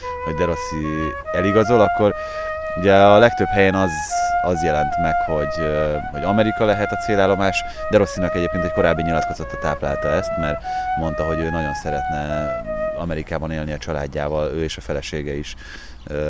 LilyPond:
\new Staff \with { instrumentName = "flute" } { \time 4/4 \tempo 4 = 147 b'2 cis''4 dis''4 | f''4 dis''2 f''4 | fis''4 gis''4 f''4 fis''4 | f''4 dis''4. f''16 fis''16 f''4~ |
f''2. dis''8 cis''8 | dis''2 f''4 cis''4 | dis''4 e''4 fis''4 dis''4 | gis''4 fis''4 e''4 dis''4 | }